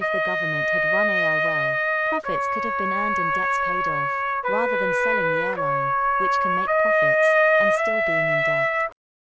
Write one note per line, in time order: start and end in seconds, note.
0.00 2.22 D#5
2.24 4.43 C#5
4.43 5.55 B4
5.56 6.67 C#5
6.67 7.77 D#5
7.77 8.88 E5